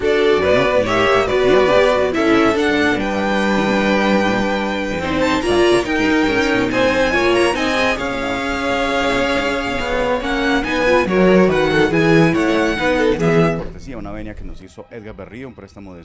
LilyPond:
<<
  \new Staff \with { instrumentName = "violin" } { \time 4/4 \tempo 4 = 141 d''2 e''4 d''4~ | d''4 e''4 fis''4 g''4~ | g''1~ | g''16 a''8 ais''4 g''2 gis''16~ |
gis''4~ gis''16 ais''8 gis''4 f''4~ f''16~ | f''1 | fis''4 gis''4 cis''4 fis''4 | gis''4 fis''2 e''4 | }
  \new Staff \with { instrumentName = "violin" } { \time 4/4 a'4 b'4 cis''4 b'4~ | b'4 a'2 b'4~ | b'2.~ b'8. c''16~ | c''8. d''4 ais'2 c''16~ |
c''8. cis''4 dis''4 cis''4~ cis''16~ | cis''1~ | cis''4 b'4 ais'4 b'8 a'8 | gis'4 cis''4 b'8 a'8 gis'4 | }
  \new Staff \with { instrumentName = "viola" } { \time 4/4 fis'2 g'4 fis'4 | g'8 fis'8 e'4 d'2~ | d'2.~ d'8. dis'16~ | dis'8. f'4 dis'2~ dis'16~ |
dis'8. f'4 dis'8 gis'4.~ gis'16~ | gis'1 | cis'4 dis'8 f'8 fis'2 | e'2 dis'4 b4 | }
  \new Staff \with { instrumentName = "cello" } { \time 4/4 d'4 b4 ais4 b4~ | b4 cis'4 d'4 g4~ | g2.~ g8. c'16~ | c'8. ais4 dis'4 cis'4 c'16~ |
c'8. ais4 c'4 cis'4~ cis'16~ | cis'2. b4 | ais4 b4 fis4 dis4 | e4 a4 b4 e4 | }
>>